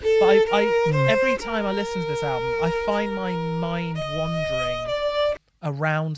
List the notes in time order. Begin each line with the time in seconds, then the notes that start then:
0.03 A4
0.46 A#4
0.92 C5
1.40 A#4
3.95 D#5
4.88 D5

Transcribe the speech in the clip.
but i i hmm. every time i listen to this album i find my mind wandering around